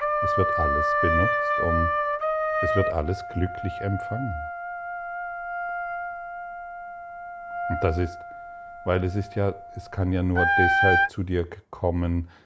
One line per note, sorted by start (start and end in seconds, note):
0.00 2.20 D5
2.20 2.93 D#5
2.93 10.34 F5
10.34 11.08 G5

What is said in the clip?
Es wird alles benutzt, um, es wird alles glücklich empfangen. Und das ist, weil es ist ja, es kann ja nur deshalb zu dir kommen,